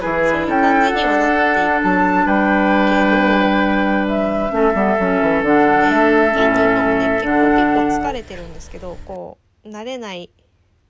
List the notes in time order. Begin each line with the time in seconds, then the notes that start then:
0.00 E3 E4 G#4 B4
0.47 C#4 A4 G5
0.89 D4 F#5
1.83 F#3 A5
2.25 G3 B4 G5
4.07 E5
4.49 A3 C#4 A4
4.74 G3 B3
4.99 F#3 C#4
5.21 E3
5.41 D3 D4 F#5
5.90 A3 E5
6.30 A2 C#4
7.21 D3 D4 F#5